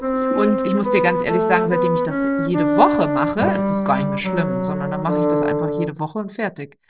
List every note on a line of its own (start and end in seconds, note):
0.00 0.83 C4
0.83 1.25 B3
1.26 1.68 A3
1.68 2.07 B3
2.07 2.49 C#4
2.52 3.36 D4
3.36 4.21 G3
4.23 5.06 F#3
5.06 5.89 D3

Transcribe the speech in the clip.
Und ich muss dir ganz ehrlich sagen, seitdem ich das jede Woche mache, ist das gar nicht mehr schlimm, sondern dann mache ich das einfach jede Woche und fertig.